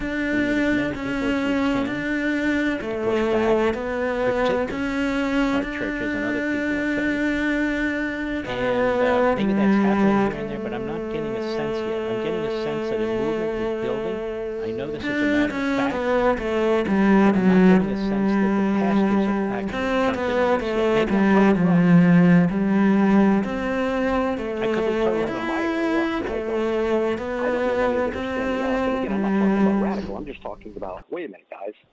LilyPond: \new Staff \with { instrumentName = "cello" } { \time 4/4 \tempo 4 = 64 d'4 cis'4 d'4 a4 | b4 cis'4 d'2~ | d'4 b4 g4 a4~ | a1 |
d'8 cis'8 b8 a8 g8 fis8 g4~ | g4 c'8 b8 a8 g8 f4 | g4 c'4 a4 e'4 | a4 b4 c'4 g4 | }